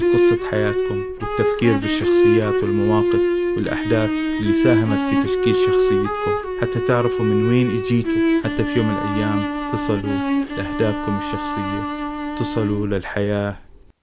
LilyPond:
\new Staff \with { instrumentName = "viola" } { \time 4/4 \tempo 4 = 149 f'4 fis'2 gis'4 | cis'8 dis'8 f'4 fis'8 f'4.~ | f'4 dis'2 e'4 | cis'4 fis'2 gis'4 |
fis'1 | e'4 d'2.~ | d'4 cis'4 d'2~ | d'1 | }